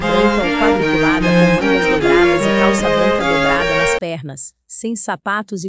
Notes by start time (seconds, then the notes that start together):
0.00 G#3 G#4 C5 F5
0.40 A#3 D4 A#4
0.79 D#3 D#4 G5
1.19 F3 C5 G#5
1.59 A#3 C#4 A#4 G5
1.81 C4 D#4
1.99 C#4 F4 G#4 F5
2.19 A#3 C#5
2.39 G3 A#4 D#5
2.80 G#3 G#4 C5
3.18 C#4 C#5 F5
3.58 A#3 A#4 G5